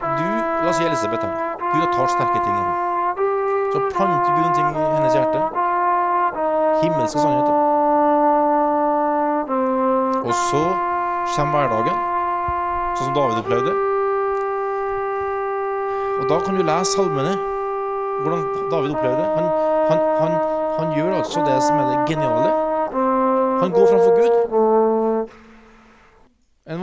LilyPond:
\new Staff \with { instrumentName = "trombone" } { \time 4/4 \tempo 4 = 76 e'2 f'2 | g'4 f'4 dis'4 f'4 | dis'4 d'2. | c'4 f'2.~ |
f'4 g'2.~ | g'1 | dis'2. d'4 | dis'4 c'4 ais4 a4 | }